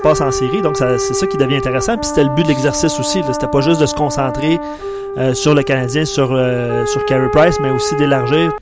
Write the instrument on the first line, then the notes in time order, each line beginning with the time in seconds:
trombone
0.00 G4
1.94 D4
4.78 G4
6.68 G#4